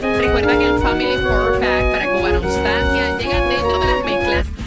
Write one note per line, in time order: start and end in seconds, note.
0.00 0.41 C4
0.00 0.81 G#4
0.00 0.41 D#5
0.00 0.22 G#5
0.22 0.41 F#5
0.41 0.81 D4
0.41 0.99 A#4
0.41 0.80 F5
0.80 1.02 D#4
0.80 2.02 F#4
0.80 1.60 F#5
0.99 1.22 C#4
0.99 1.19 B4
1.22 1.42 B3
1.22 1.62 C#5
1.42 1.60 A#3
1.60 2.00 B3
1.60 2.02 D#5
1.60 2.41 G#5
2.00 2.40 C#4
2.00 2.41 F4
2.00 2.22 C#5
2.22 2.41 G#4
2.41 3.23 F#3
2.41 3.21 C#4
2.41 3.21 A#4
2.41 3.22 F#5
3.21 3.45 C#4
3.21 3.61 F4
3.21 4.21 C#5
3.21 3.62 G#5
3.45 3.60 B3
3.60 3.81 A#3
3.60 4.02 F#4
3.60 4.03 A#5
3.84 4.04 B3
4.03 4.41 C#4
4.03 4.41 F4
4.03 4.41 G#5
4.21 4.41 B4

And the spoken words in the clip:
Recuerda que el Family 4 Pack para Cuba Nostalgia llega dentro de las mezclas